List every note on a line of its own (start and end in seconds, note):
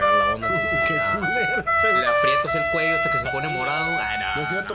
0.00 0.39 D5
0.41 1.21 E5
1.21 1.62 F#5
1.65 2.05 E5
2.05 2.45 D5
2.46 3.24 E5
3.24 4.67 F#5